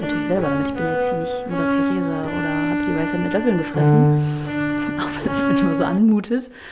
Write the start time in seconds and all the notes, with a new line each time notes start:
0.00 D4
0.41 C#4
0.75 B3
1.49 C#4
2.24 D4
3.74 D3
4.46 D4
5.26 C#4